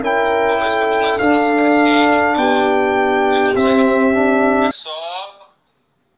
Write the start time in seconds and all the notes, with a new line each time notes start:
0.00 C#4 E4 A#4 G5
0.62 A4
1.18 D4 F5
2.36 B3 G4 G5
3.55 C4 E5
4.13 D4